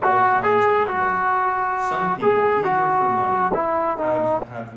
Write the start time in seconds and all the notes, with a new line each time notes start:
0.03 F#4
0.43 G#4
0.87 F#4
2.21 G#4
2.64 F#4
3.54 E4
3.97 D#4